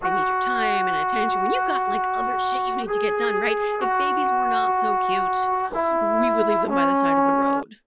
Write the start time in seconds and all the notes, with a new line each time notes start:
0.02 F#4
2.87 G#4
3.81 F#4
5.74 E4
6.68 C#4